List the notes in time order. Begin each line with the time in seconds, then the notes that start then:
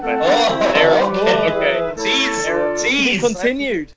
0.00 A3 C4 A4 F#5
0.22 B3 D4
0.47 C4 E4 G4 E5
0.72 F#4 A4
0.96 G3 G4 B4 D5
1.44 E3 G#4 E5
1.94 A3 E4 A4 C#5
2.43 D3 F4 D5